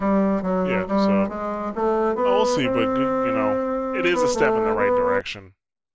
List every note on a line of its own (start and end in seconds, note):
0.00 0.42 G3
0.42 0.86 F#3
0.87 1.28 G3
1.28 1.72 G#3
1.75 2.15 A3
2.15 2.58 B3
2.62 4.13 C4
4.13 4.34 B3
4.34 4.76 A3
4.76 5.20 B3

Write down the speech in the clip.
Yeah. So, oh, we'll see, but you know, it is a step in the right direction